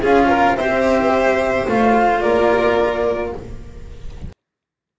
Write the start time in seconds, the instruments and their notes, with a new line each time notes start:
0.00 double bass C#4, cello F4, violin G#4, flute F5
0.28 violin A#4
0.55 double bass C4, cello G4, violin C5, flute E5
1.67 double bass A3, cello F4, flute F5
2.20 double bass A#3, violin A#4, flute D5